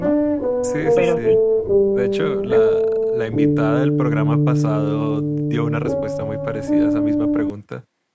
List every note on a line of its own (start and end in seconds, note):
0.00 0.41 D4
0.41 0.83 B3
0.84 1.22 A#3
1.22 1.64 A3
1.67 2.48 G3
2.48 3.31 A3
3.33 5.83 D3
5.86 6.67 C#4
6.67 7.50 D4